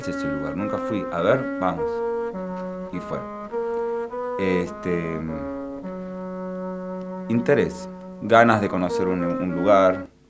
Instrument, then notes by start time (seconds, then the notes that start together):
bassoon
0.00 C#4
0.57 C4
1.17 C#4
1.76 A#3
2.32 F#3
2.91 G#3
3.50 A#3
4.09 B3
4.64 G#3
5.26 C#3
5.81 F#3
8.33 G#3
8.87 A#3
9.16 C4
9.46 C#4